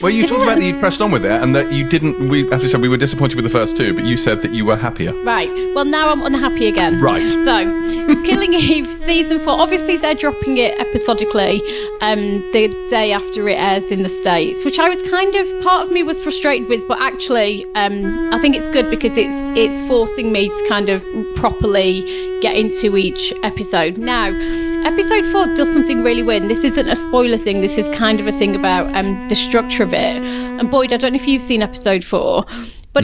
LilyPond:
\new Staff \with { instrumentName = "viola" } { \time 4/4 \tempo 4 = 60 cis'4 e'4 fis'4 e'4~ | e'4 fis'4 e'2~ | e'4 dis'4 gis'2 | fis'1~ |
fis'2 e'8 dis'8 cis'4 | gis'4 fis'2. | e'2.~ e'8 d'8 | cis'4 b2. | }